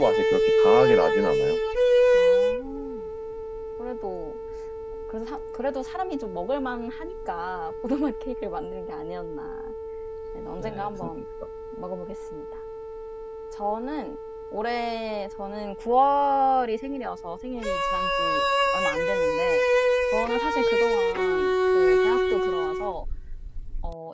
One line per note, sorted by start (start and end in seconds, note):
0.00 1.74 A4
1.74 2.62 B4
2.62 17.62 A4
17.62 18.93 C#5
18.93 20.26 B4
20.27 21.15 A#4
21.16 22.92 F#4